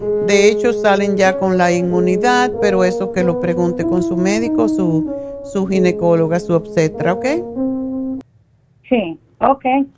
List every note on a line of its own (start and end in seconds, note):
0.00 1.24 G#3
1.24 1.87 C#4
1.89 2.52 G#3
2.53 3.16 A#3
3.18 3.81 B3
3.81 4.42 E4
4.42 5.05 D#4
5.05 5.68 C#4
5.71 6.94 G#3
6.94 7.55 A#3
7.55 8.18 C4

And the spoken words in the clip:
de hecho, salen ya con la inmunidad, pero eso que lo pregunte con su médico, su, su ginecóloga, su obstetra, ¿ok? Sí, ok.